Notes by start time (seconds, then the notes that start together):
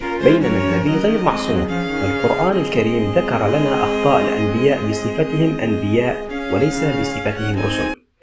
0.00 A#3 C#4 F4 A#4
0.19 G#3 C5
0.40 F#3 A#4 C#5
0.66 F3
0.85 F#3 D#5
1.04 D#3
1.27 G#3 C4 G#4
1.47 F#3
1.68 F3 C#4 F5
1.86 D#3
2.10 C#3
2.50 G#3 C4 D#5
6.29 C#4 F5
6.71 C#3
7.12 C#4
7.35 F#5
7.54 C4 D#4 G#5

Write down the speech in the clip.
بينما النبي غير معصوم، فالقرآن الكريم ذكر لنا أخطاء الأنبياء بصفتهم أنبياء وليس بصفتهم رسل.